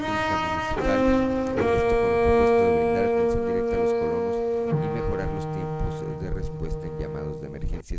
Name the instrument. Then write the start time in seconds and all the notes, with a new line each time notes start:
double bass
0.00 D#4
0.80 C4
1.60 A#3
4.71 D#3